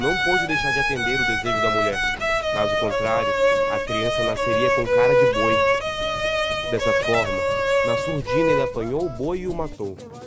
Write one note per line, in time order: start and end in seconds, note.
0.00 0.48 F#5
0.48 0.95 G#5
0.95 1.44 F#5
1.45 1.92 E5
1.92 2.16 F#5
2.20 2.42 E5
2.42 2.90 D#5
2.90 3.86 C#5
3.86 4.35 D#5
4.36 4.84 C#5
4.85 5.33 B4
5.33 5.80 C#5
5.80 6.77 D#5
6.79 7.02 C#5
7.02 7.14 D#5
7.14 7.24 E5
7.24 8.21 C#5
8.25 8.74 B4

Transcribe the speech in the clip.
não pôde deixar de atender o desejo da mulher. Caso contrário, a criança nasceria com cara de boi. Dessa forma, na surdina ele apanhou o boi e o matou.